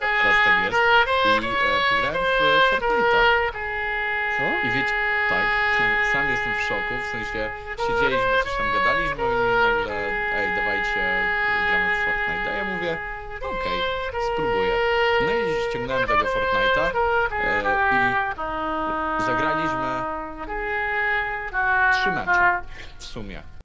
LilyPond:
\new Staff \with { instrumentName = "oboe" } { \time 4/4 \tempo 4 = 85 gis'4 ais'8 c''8 cis''4 c''4 | ais'4 gis'2.~ | gis'2. ais'8 c''8 | cis''4 ais'4 gis'2~ |
gis'2. c''4 | ais'2~ ais'8 c''16 d''16 c''4 | ais'8 gis'8 g'4 dis'2~ | dis'4 gis'4. fis'4 f'8 | }